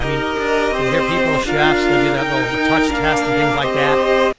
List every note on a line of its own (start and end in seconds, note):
0.00 0.35 D#4
0.00 1.45 G4
0.00 0.73 A#4
0.00 1.42 D#5
0.38 0.70 D4
0.70 1.43 C4
0.70 1.45 C5
1.44 2.16 D4
1.44 2.16 F4
1.44 3.60 A#4
1.44 2.17 F5
2.16 2.88 D#4
2.16 2.89 D#4
2.16 2.89 G5
2.89 3.62 A#3
2.89 3.61 D4
2.89 3.61 F5
3.60 4.33 C4
3.60 4.33 G4
3.60 4.33 C5
3.60 4.33 D#5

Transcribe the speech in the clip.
I mean, you'll hear people, chefs, they do that little touch test and things like that.